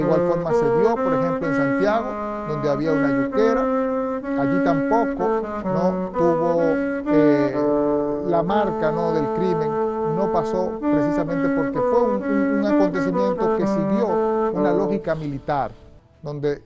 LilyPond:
\new Staff \with { instrumentName = "bassoon" } { \time 4/4 \tempo 4 = 128 f4 ais4 c'4 cis'4 | gis2 cis'4 c'4~ | c'4 cis'2 a8 gis8 | fis4 b4 cis'4 d'4 |
d2 a2~ | a2. d'4 | cis'4 b4 cis'4 d'8 cis'8 | b8 a8 g4 a4 d4 | }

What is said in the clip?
igual forma se dio, por ejemplo, en Santiago, donde había una yuquera, allí tampoco no tuvo eh, la marca ¿no? del crimen no pasó precisamente porque fue un, acontecimiento que siguió una lógica militar, donde,